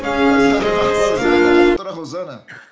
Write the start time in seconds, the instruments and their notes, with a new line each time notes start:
0.00 double bass C#4, clarinet C#4, viola G#4, violin F5
0.60 double bass G#3, clarinet G#4, viola C5, violin D#5
1.16 double bass A#3, clarinet D4, viola F4, violin F5